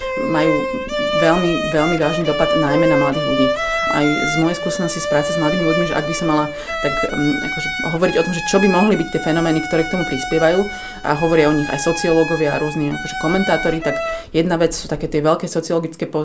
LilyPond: \new Staff \with { instrumentName = "violin" } { \time 4/4 \tempo 4 = 135 c''2 d''4 dis''4 | f''8 dis''8 d''4 c''4 d''4 | e''4 f''4 d''2~ | d''2. e''4 |
fis''2 gis''2 | fis''1~ | fis''4 gis''2.~ | gis''4 fis''2 e''4 | }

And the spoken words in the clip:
majú veľmi, veľmi vážny dopad najmä na mladých ľudí. Aj z mojej skúsenosti z práce s mladými ľuďmi, že ak by som mala tak um, akože hovoriť o tom, že čo by mohli byť tie fenomény, ktoré k tomu prispievajú a hovoria o nich aj sociológovia a rôzni akože komentátori, tak jedna vec sú také tie veľké sociologické